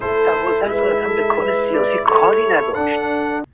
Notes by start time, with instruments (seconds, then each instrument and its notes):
0.00 tuba A3, trombone E4, horn A4, trumpet C5
0.67 tuba G#3, horn B4, trumpet E5
1.05 horn A4
1.36 horn B4
1.72 trumpet D5
2.05 tuba A3, horn A4, trumpet C#5
2.74 trombone D4, tuba D4, trumpet F#5